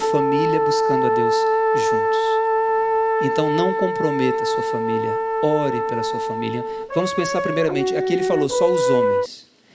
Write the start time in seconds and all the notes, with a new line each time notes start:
0.00 A4
6.89 C#5
7.69 F#4
8.49 B4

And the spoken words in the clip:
família buscando a Deus juntos. Então não comprometa a sua família, ore pela sua família. Vamos pensar primeiramente, aqui ele falou só os homens.